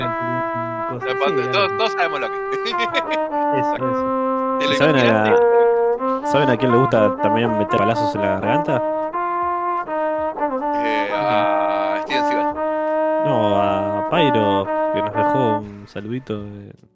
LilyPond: \new Staff \with { instrumentName = "trombone" } { \time 4/4 \tempo 4 = 123 e'2 g'2~ | g'4. f'8 e'16 dis'8 d'4 c'16~ | c'2~ c'8. ais4~ ais16~ | ais16 c'8 d'8. dis'16 f'8 c'8 d'8 dis'8 f'16~ |
f'16 d'8 dis'8 d'8 dis'4 f'4~ f'16~ | f'16 dis'4 d'16 c'16 d'4 dis'4~ dis'16~ | dis'8. d'4 dis'2~ dis'16~ | dis'4 d'4 dis'4 d'4 | }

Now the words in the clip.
trampolín, cosa. Sí, todos, sabemos lo que es. Eso, eso. Te lo ¿Saben a imaginaste, la- sabes lo que es. ¿Saben a quién le gusta también meter palazos en la garganta? Eh, a Steven Seagal. No, a Pyro, que nos dejó un saludito en,